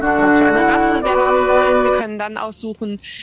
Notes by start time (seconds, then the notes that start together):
0.00 D3 D4 F#4 F#5
0.53 E4
1.01 B3 F#4 B4 D5